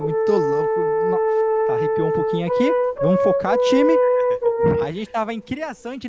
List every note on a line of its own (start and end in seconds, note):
0.00 2.46 A4
2.46 2.95 B4
2.96 3.46 C#5
3.46 4.42 B4
4.42 4.91 A#4